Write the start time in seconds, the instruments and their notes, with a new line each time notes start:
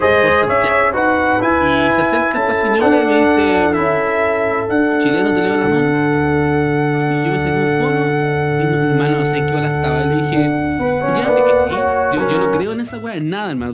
0.00 tuba G#3, trombone G#4, horn C5, trumpet D#5
0.46 tuba C#4, horn C#5, trumpet E5
0.93 tuba D#4, trombone F#4, horn B4, trumpet F#5
1.40 trombone E4, tuba E4, trumpet G#5
2.34 tuba C#4, horn A4, trumpet A5
2.79 trombone D4, tuba D4, trumpet F#5
3.73 tuba C#4, trombone E4, trumpet E5
4.67 trombone D4, tuba D4, trumpet F#5
5.64 tuba D3
10.34 tuba D4
10.77 tuba B3, horn B4
11.00 trombone C#4, horn C#5
11.23 tuba A#3, trombone B3, horn D5
11.70 trombone F#4, horn C#5
12.17 tuba F#3, trombone C#4, horn A#4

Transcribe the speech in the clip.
por Santiago. Y se acerca esta señora y me dice, mm, chileno, te leo la mano. Y yo me saqué un fono Y no, hermano, no sé en qué bola estaba. Y le dije, ya. ¿Dijiste que sí? Yo, yo no creo en esa weá, en nada, hermano.